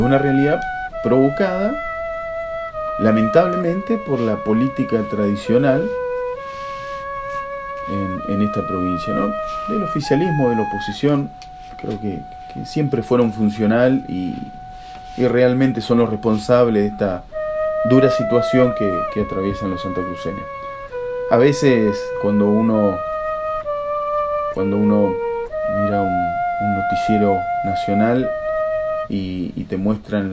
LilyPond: \new Staff \with { instrumentName = "flute" } { \time 4/4 \tempo 4 = 66 fis''4 e''2 dis''4 | cis''2 b'4 cis''4~ | cis''4 dis''2 gis''4 | fis''1~ |
fis''2. dis''4 | e''8 dis''8 cis''2 b'4~ | b'4 dis''4 d''4 ais'4 | dis''8 f''2~ f''8 dis''4 | }